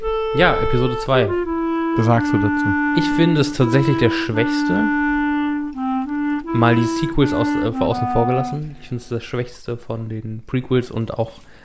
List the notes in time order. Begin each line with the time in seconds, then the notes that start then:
0.00 A4
1.10 G4
1.27 F4
1.45 E4
2.13 D4
3.57 E4
4.31 D4
5.73 C4
6.05 D4
6.43 E4
7.16 D4
7.69 C4
7.87 B3